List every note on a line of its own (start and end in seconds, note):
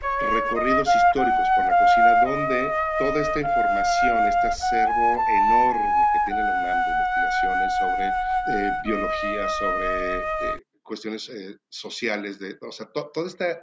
0.02 0.55 C#5
0.55 0.84 D#5
0.85 1.14 F5
1.15 1.70 F#5
1.70 2.25 F5
2.25 3.39 D#5
3.42 4.56 F5
4.60 4.86 F#5
4.86 5.15 G#5
5.16 5.71 A5
5.71 6.28 G#5
6.28 8.85 F#5
8.85 10.56 D#5